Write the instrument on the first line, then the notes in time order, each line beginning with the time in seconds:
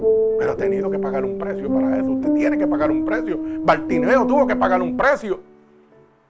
tuba
0.00 A3
0.59 G3
1.67 C4
2.23 D4
2.80 D#4
3.88 B3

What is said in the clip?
Pero ha tenido que pagar un precio para eso. Usted tiene que pagar un precio. Bartimeo tuvo que pagar un precio.